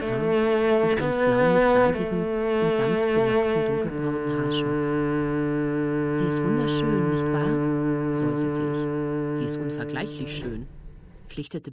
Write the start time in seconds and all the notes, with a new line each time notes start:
0.00 A3
1.00 B3
1.94 A3
3.88 D3